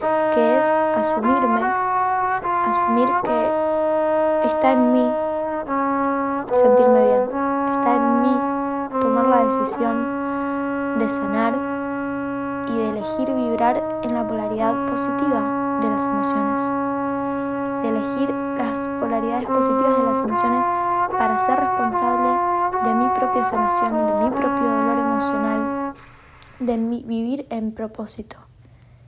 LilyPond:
\new Staff \with { instrumentName = "trombone" } { \time 4/4 \tempo 4 = 74 dis'4. f'8 fis'4 f'4 | dis'2. cis'4 | b4 cis'2 c'4 | cis'1 |
dis'2 cis'2~ | cis'1 | c'4 f'4 fis'4 f'4 | fis'4 f'8 dis'8 cis'2 | }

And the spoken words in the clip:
que es asumirme, asumir que está en mí sentirme bien. Está en mí tomar la decisión de sanar y de elegir vibrar en la polaridad positiva de las emociones. De elegir las polaridades positivas de las emociones para ser responsable de mi propia sanación, de mi propio dolor emocional, de mi vivir en propósito.